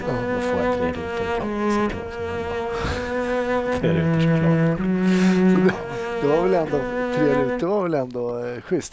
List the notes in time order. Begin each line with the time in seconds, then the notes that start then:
0.00 B3
0.94 A#3
1.42 G#3
1.92 A#3
2.87 B3
3.81 E3
4.78 F#3
5.70 A#3
6.69 B3